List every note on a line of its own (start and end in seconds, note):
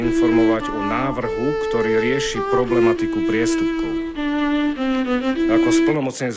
0.02 0.59 E4
0.59 1.19 D4
1.22 2.35 A4
2.35 2.64 G4
2.69 2.95 F4
2.95 4.14 E4
4.15 4.75 D4
4.76 5.05 C4
5.05 5.20 B3
5.20 5.35 C4
5.35 5.94 E4